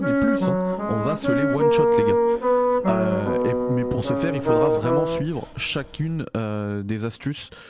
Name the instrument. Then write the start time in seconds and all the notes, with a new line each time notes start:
bassoon
0.00 C#4
0.40 F#3
0.77 G#3
1.23 C#4
1.58 A#3
2.40 B3
2.83 F#3
3.22 B2
4.02 C#3
4.44 D#3
4.81 E3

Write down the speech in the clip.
mais plus. Hein. On va se les one shot, les gars. Euh, et, mais pour ce faire, il faudra vraiment suivre chacune euh, des astuces